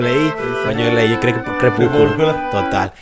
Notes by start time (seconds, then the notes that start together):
0.00 A3 A4 C5 E5
0.37 G4 B4
0.72 D4 F#4 A4 F#5
1.08 C4 E4
1.42 B3 D4 D5
1.82 A3 C5
2.17 B3 B4 G5
2.53 C#4 E4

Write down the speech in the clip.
leí, Dice- coño, leí Cre- Crepúsculo. Crepúsculo. Total.